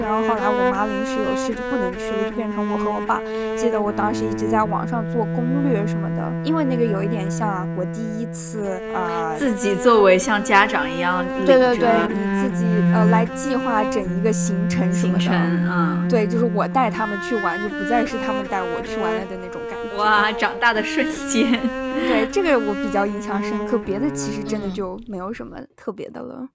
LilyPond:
\new Staff \with { instrumentName = "cello" } { \time 4/4 \tempo 4 = 78 a8 b8 c'4 b8 a8 gis4 | a4 a,4 e2~ | e2.~ e16 a8.~ | a16 b4 c'2 gis8 g16~ |
g16 f4 c'4 f4.~ f16~ | f2 f'4 d'8 c'8 | ais8 a8 ais2 dis'8 cis'8 | c'4 cis'4 gis4 cis4 | }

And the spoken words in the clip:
然后后来我妈临时有事就不能去了，就变成我和我爸。记得我当时一直在网上做攻略什么的，因为那个有一点像我第一次啊，自己作为像家长一样，对对对，你自己呃来计划整一个行程什么的。行程，嗯，对，就是我带他们去玩，就不再是他们带我去玩了的那种感觉。哇，长大的瞬间，对这个我比较印象深刻。别的其实真的就没有什么特别的了。